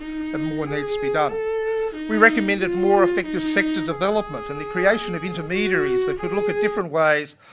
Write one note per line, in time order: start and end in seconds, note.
0.00 0.65 D#4
0.65 1.29 G#4
1.29 1.92 A4
1.92 2.58 D#4
2.58 3.23 F4
3.23 3.88 D#4
3.88 5.51 G#4
5.52 6.17 F#4
6.18 6.81 G#4